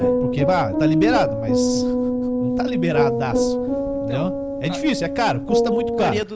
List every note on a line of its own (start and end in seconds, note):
0.00 0.37 B3
0.38 0.72 C#4
0.72 1.09 D#4
1.11 1.47 C#4
1.47 2.93 B3
2.93 3.30 A#3
3.32 3.67 B3
3.67 5.49 C#4
5.49 6.22 A#3